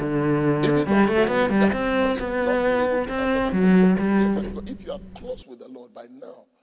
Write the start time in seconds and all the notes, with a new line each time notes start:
0.00 D3
0.86 G3
1.07 A3
1.27 B3
1.49 G3
1.72 C4
2.19 B3
3.08 C4
3.52 F#3
3.98 G3